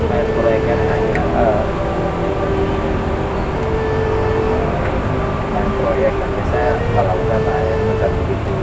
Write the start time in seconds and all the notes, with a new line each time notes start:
0.00 A4
1.20 G4
3.53 A4
4.75 G4
6.49 A4
6.76 A#4
7.08 A4